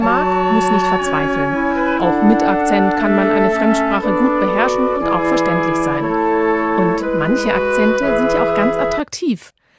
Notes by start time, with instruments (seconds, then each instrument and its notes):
0.00 bassoon F#3, clarinet F#4, oboe C#5, flute A5
0.99 bassoon C#4, flute G#5
1.51 clarinet E4
1.75 oboe B4
1.99 bassoon D4, oboe A4, flute F#5
2.51 clarinet D4
2.98 bassoon A3, flute E5
3.51 clarinet C#4
3.99 bassoon B3, clarinet D4, flute D5
4.51 clarinet F#4
4.99 bassoon E3, clarinet E4, oboe G#4
6.00 bassoon A3, oboe A4, flute C#5
6.99 bassoon G#3, oboe B4, flute B4
7.49 clarinet F#4
8.00 bassoon E3, clarinet G#4, flute E5